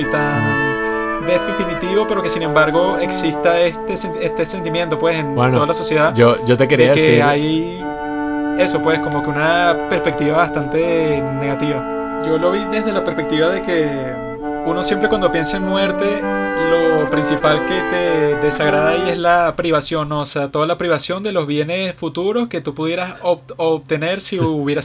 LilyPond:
<<
  \new Staff \with { instrumentName = "flute" } { \time 4/4 \tempo 4 = 100 cis''4. d''8 e''4 cis''4 | fis''2 e''2~ | e''1~ | e''4 fis''2.~ |
fis''2 e''2~ | e''1 | fis''2 d''4 b'4 | c''4 b'8 a'4. g'4 | }
  \new Staff \with { instrumentName = "oboe" } { \time 4/4 a'2 b'4 a'4~ | a'1~ | a'1~ | a'1~ |
a'1~ | a'1~ | a'2. g'4~ | g'8 fis'8 g'4. fis'8 d'4 | }
  \new Staff \with { instrumentName = "clarinet" } { \time 4/4 e'1 | d'2 cis'2~ | cis'1~ | cis'4 d'2.~ |
d'2 cis'2~ | cis'1 | d'1 | c'8 d'8 e'4 d'8. c'16 b4 | }
  \new Staff \with { instrumentName = "bassoon" } { \time 4/4 a,4 a4 gis4 a4 | d8 e8 fis8 d8 a2~ | a1~ | a4 d'2. |
d2 a2~ | a1 | d2 fis4 g8 b8 | e8 d8 c4 d4 g,4 | }
>>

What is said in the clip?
Y tan definitivo, pero que sin embargo exista este, este sentimiento, pues, en toda la sociedad. Yo, yo te quería de que decir... hay eso, pues, como que una perspectiva bastante negativa. Yo lo vi desde la perspectiva de que uno siempre cuando piensa en muerte lo principal que te desagrada ahí es la privación, ¿no? o sea, toda la privación de los bienes futuros que tú pudieras obtener si hubieras